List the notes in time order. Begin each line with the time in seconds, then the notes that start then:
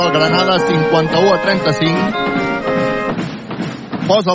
0.00 C#4 F4 G#4 F5
0.26 C4 D#4
0.51 A#3 C#4 A#4 G5
1.03 G#3 D#4 C5 G#5
1.58 G#4 D#5
1.83 F#4 A#4
2.11 C#4 F4 G#4 F5
2.35 G4 A#4
2.60 C4 G#4 C5 D#5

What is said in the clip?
al Granada, 51 a 35. Posa